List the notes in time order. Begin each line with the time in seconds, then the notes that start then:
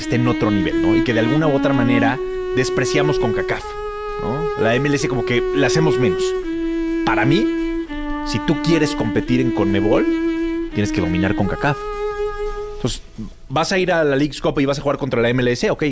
0.00 D#4
0.70 E4
1.06 D#4
1.41 C#4
2.13 F#4
3.59 G#4
4.99 F#4
6.43 E4
7.88 D4
9.26 E4
10.72 D#4
11.42 G#4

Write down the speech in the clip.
está en otro nivel, ¿no? Y que de alguna u otra manera despreciamos con CACAF, ¿no? La MLS como que la hacemos menos. Para mí, si tú quieres competir en Conmebol, tienes que dominar con CACAF. Entonces, vas a ir a la League's Cup y vas a jugar contra la MLS, ok,